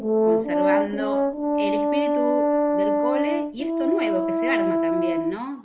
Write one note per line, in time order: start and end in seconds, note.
0.00 0.44 A3
0.44 0.89 D4
0.90 1.32 C#4
1.32 3.56 D4
3.59 5.37 E4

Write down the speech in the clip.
conservando el espíritu del cole y esto nuevo que se arma también, ¿no?